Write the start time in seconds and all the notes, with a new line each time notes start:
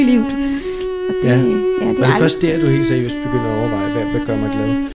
0.00 C#4
0.60 F#4
2.42 E4
3.07 D4
4.26 C#4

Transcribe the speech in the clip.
i livet. Og det, ja. ja det, er det først der, du helt seriøst begynder at overveje, hvad, hvad gør mig glad?